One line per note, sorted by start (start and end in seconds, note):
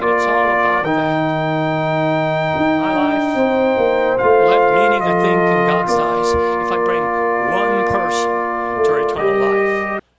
0.00 0.82 A#3
0.00 0.83 F4
0.00 3.35 A#4
0.00 0.84 D5
0.82 2.48 D#3
0.82 4.18 D#4
0.82 4.17 G5
2.56 2.93 D#4
2.93 3.34 D4
3.34 3.76 C4
3.34 5.02 C5
3.77 4.18 A#3
4.18 5.01 A3
4.18 9.18 F4
4.18 5.00 F5
5.00 5.84 F3
5.00 5.86 A4
5.00 5.83 D#5
5.86 8.76 A#3
5.86 9.99 A#4
5.86 9.16 D5
8.76 9.17 A3
9.16 9.99 G3
9.16 9.99 G4
9.16 9.99 D#5